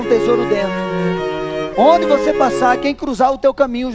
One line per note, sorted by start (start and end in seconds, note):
0.00 0.58 C#3
0.00 0.59 F4
0.00 0.55 G#4
0.00 1.16 C#5
0.55 0.88 F#3
0.55 1.74 F#4
0.55 1.71 A#4
0.88 1.17 F3
1.16 1.75 D#3
1.16 1.72 D#5
1.72 2.30 G#3
1.72 2.32 D#4
1.72 2.93 G#4
1.72 2.30 C5
2.30 2.88 C#3
2.30 2.90 F4
2.30 2.91 C#5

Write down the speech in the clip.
um tesouro dentro. Onde você passar, quem cruzar o teu caminho, os